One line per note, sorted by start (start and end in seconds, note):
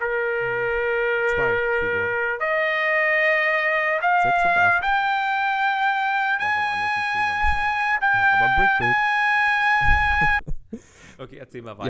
0.00 2.40 A#4
2.40 4.00 D#5
4.01 4.81 F5
4.81 6.39 G5
6.39 7.99 G#5
8.00 8.80 G5
8.80 10.39 G#5